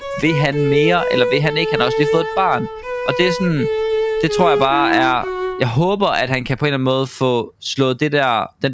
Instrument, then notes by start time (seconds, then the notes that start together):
violin
0.00 C#5
0.24 B4
0.52 A4
0.97 B4
1.41 A4
2.82 B4
3.57 A4
4.27 G#4
4.70 E4
5.22 F#4